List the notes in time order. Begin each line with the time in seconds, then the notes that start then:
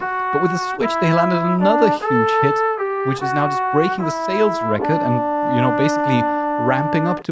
0.00 F#4
0.81 E4
1.60 D4
2.01 A4
2.78 G4
3.20 F#4
3.99 E4
4.81 D4